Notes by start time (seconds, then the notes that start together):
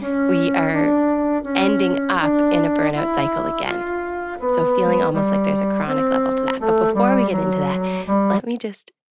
0.00 C#4
0.72 D4
1.43 C#4
2.20 D4
2.94 E4
3.66 F4
4.39 B3
5.13 G3
5.86 C4
6.60 A3
6.94 G3
7.31 F#3
8.06 G3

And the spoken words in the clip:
we are ending up in a burnout cycle again. So, feeling mm-hmm. almost like there's a chronic level to that. But before we get into that, let me just